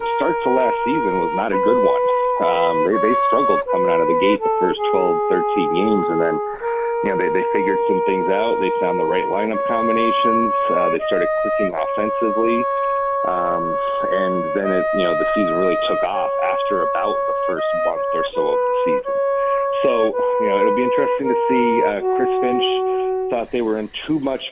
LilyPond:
\new Staff \with { instrumentName = "saxophone" } { \time 4/4 \tempo 4 = 82 ais'2 b'2 | cis''4 b'4 a'8 gis'4.~ | gis'4 ais'2.~ | ais'4 cis''2 dis''4 |
cis''1 | dis''2 cis''2 | dis''8 cis''8 b'4 cis''4. b'8~ | b'4 ais'4 fis'2 | }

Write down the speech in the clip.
start to last season was not a good one. Um, they they struggled coming out of the gate the first 12, 13 games, and then you know, they, they figured some things out. They found the right lineup combinations. Uh, they started clicking offensively. Um, and then it, you know, the season really took off after about the first month or so of the season. So, you know, it'll be interesting to see. Uh, Chris Finch thought they were in too much